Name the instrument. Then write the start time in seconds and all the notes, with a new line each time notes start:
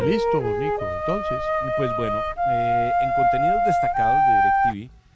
flute
0.00 A#4
0.40 G#4
0.77 D#5
2.35 F5
3.93 G5